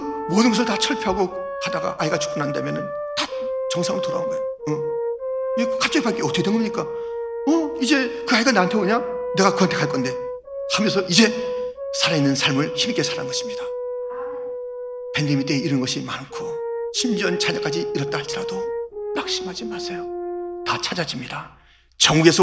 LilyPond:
\new Staff \with { instrumentName = "horn" } { \time 4/4 \tempo 4 = 92 a'2 cis''4 d''4~ | d''4 c''2 ais'4 | c''4 ais'2.~ | ais'4 b'2. |
cis''4 b'4 cis''4 b'4~ | b'1~ | b'4 ais'4 gis'2 | ais'4 gis'8 fis'8 f'2 | }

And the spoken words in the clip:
모든 것을 다 철폐하고 하다가 아이가 죽고 난 다음에는 다 정상으로 돌아온 거예요. 어. 갑자기 밖에 어떻게 된 겁니까? 어, 이제 그 아이가 나한테 오냐? 내가 그한테 갈 건데. 하면서 이제 살아있는 삶을 힘있게 살아간 것입니다. 팬데믹 때 이런 것이 많고, 심지어 자녀까지 잃었다 할지라도 낙심하지 마세요. 다 찾아집니다. 천국에서